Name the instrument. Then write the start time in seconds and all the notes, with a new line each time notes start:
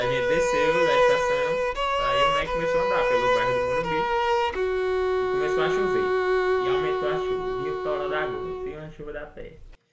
violin
0.00 B4
1.75 C#5
2.46 B4
3.83 A#4
4.54 F#4